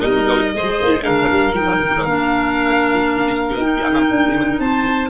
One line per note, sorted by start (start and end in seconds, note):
0.00 0.53 G3
0.00 0.54 D#4
0.00 0.52 A#4
0.00 1.02 D#5
0.54 0.79 G#3
0.54 1.01 G#4
0.54 1.05 C5
0.81 1.01 A#3
1.01 1.27 G#3
1.01 1.52 D4
1.01 4.61 A#4
1.01 1.54 F5
1.31 1.53 G3
1.53 1.78 F3
1.53 2.05 D#4
1.53 2.03 G5
1.79 2.05 D#3
2.03 3.56 A#3
2.03 3.59 D4
2.03 3.56 F5
3.56 4.07 D#4
3.56 5.09 D#4
3.56 4.59 G5
4.10 4.59 D4
4.59 5.09 C4
4.59 5.09 C5
4.59 5.09 A5